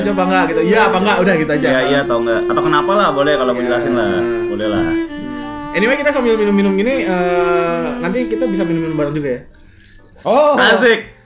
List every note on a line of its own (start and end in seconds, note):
0.00 0.50 C#4
0.50 0.98 A3
0.98 1.49 A#3
1.51 2.02 C4
2.02 3.04 F4
3.04 3.56 G4
3.57 4.59 F4
4.61 5.08 E4
5.08 6.87 D4
6.90 7.16 E4
7.16 7.67 F#4
7.67 8.17 B3
8.17 9.20 E4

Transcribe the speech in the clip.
lucu apa enggak gitu. Iya apa enggak udah gitu aja. Ya iya atau enggak? Atau kenapa lah boleh kalau mau Iya. jelasin lah. Nah. Boleh lah. Hmm. Anyway kita sambil minum-minum gini eh, nanti kita bisa minum-minum bareng juga ya. Oh, Asik.